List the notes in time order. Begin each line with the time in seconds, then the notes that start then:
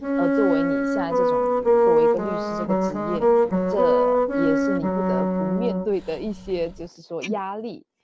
0.00 C#4
1.09 B3
1.63 A#3
2.16 G#3
2.67 F#3
2.93 G#3
3.19 A#3
3.50 F#3
3.75 B3
4.27 C#4
4.81 F#3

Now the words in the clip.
呃，作为你现在这种作为一个律师这个职业，这也是你不得不面对的一些，就是说压力。